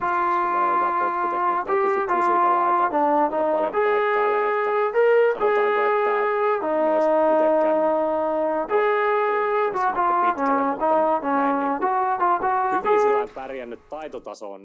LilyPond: \new Staff \with { instrumentName = "trombone" } { \time 4/4 \tempo 4 = 145 f'1 | g'4 f'2 d'4 | dis'4 gis'2. | ais'4 gis'2. |
dis'1~ | dis'4 gis'2~ gis'8 fis'8 | f'4 cis'4 dis'4 cis'4~ | cis'8 fis'4 f'8 fis'4 gis'4 | }